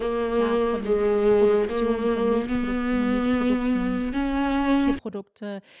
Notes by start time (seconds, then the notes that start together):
0.00 A#3
0.85 G#3
1.69 A#3
2.48 B3
4.12 C#4